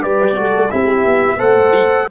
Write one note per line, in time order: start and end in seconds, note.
0.00 0.70 G3
0.00 0.34 G4
0.00 0.35 B4
0.00 0.70 D5
0.35 0.69 F#4
0.35 0.71 A4
0.70 1.06 C4
0.70 1.38 E4
0.70 1.37 G4
0.70 1.39 E5
1.06 1.40 B3
1.37 2.08 A3
1.37 2.07 A4
1.37 2.06 C5
1.37 2.08 F#5